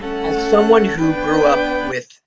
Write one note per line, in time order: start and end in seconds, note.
0.00 0.97 A3
0.00 0.97 C#4
0.00 0.98 A4
0.00 0.98 F#5
0.98 1.92 B3
0.98 1.92 D4
0.98 1.92 B4
0.98 1.92 G5